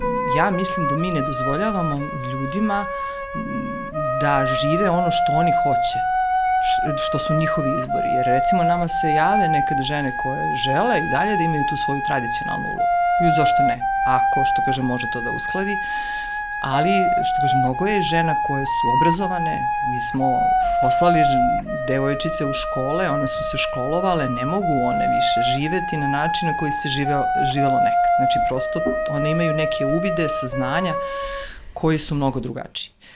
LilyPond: \new Staff \with { instrumentName = "flute" } { \time 4/4 \tempo 4 = 61 b'8 cis''8 dis''4 cis''2 | dis''4 f''4 fis''4 dis''4 | f''4 g''4 gis''2~ | gis''4 f''4 g''4 gis''4~ |
gis''4 f''8 fis''8 gis''4 ais''8 gis''8~ | gis''8 fis''8 f''4 dis''2~ | dis''4 f''4 gis''4. fis''8 | f''4 dis''2 cis''4 | }